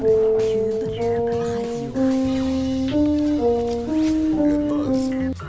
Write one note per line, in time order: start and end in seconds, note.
0.00 0.96 A3
0.96 1.93 A#3
1.94 2.90 C4
2.91 3.38 D4
3.38 3.87 A#3
3.87 4.35 D#4
4.36 4.85 D4
4.85 5.33 C4